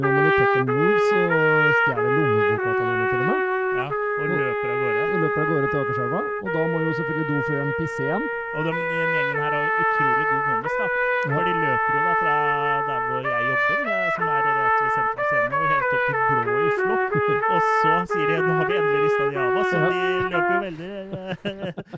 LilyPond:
\new Staff \with { instrumentName = "trumpet" } { \time 4/4 \tempo 4 = 93 g'4 gis'4 ais'4 gis'4 | fis'2 gis'2~ | gis'2 ais'2~ | ais'4. b'4 a'4.~ |
a'8 b'4 a'2~ a'8~ | a'8 d''4 e''8 a'4. d''8 | cis''8 b'8 a'8 gis'8 fis'8 gis'8 a'4 | gis'8 fis'8 gis'4 fis'4. f'8 | }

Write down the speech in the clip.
jo med noen Tekken moves og stjeler lommeboka til han ene, til og med. Ja og Og- løper av gårde. Og løper av gårde til Akerselva, og da må jo selvfølgelig doflyeren pisse igjen. Og de, den gjengen her har utrolig god kondis, da. Ja. For de løper jo da fra der hvor jeg jobber, eh, som er rett ved Sentrum Scene, og helt opp til Blå i Oslo. Og så sier de nå har vi endelig rista de av oss, og Ja. de løper jo veldig eh,